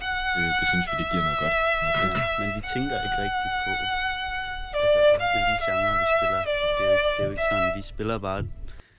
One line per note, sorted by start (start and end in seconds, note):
0.00 0.86 F#5
0.86 2.59 E5
2.63 4.73 F#5
4.73 5.16 D5
5.19 5.60 F5
5.60 6.45 E5
6.45 7.32 D5
7.37 7.80 E5